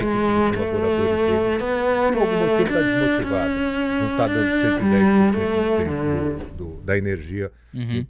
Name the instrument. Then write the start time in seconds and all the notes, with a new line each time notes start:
cello
0.00 G#3
0.54 A3
1.60 B3
2.13 A3
2.69 D4
3.22 C#4
4.27 D4
4.80 G3
5.33 A3
5.86 D3